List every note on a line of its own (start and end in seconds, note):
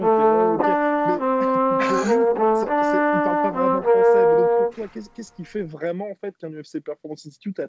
0.00 0.59 A3
0.61 1.18 D4
1.18 2.06 C4
2.06 2.35 A#3
2.37 2.66 A3
2.67 3.53 D4
3.53 3.82 C4
3.83 4.71 A#3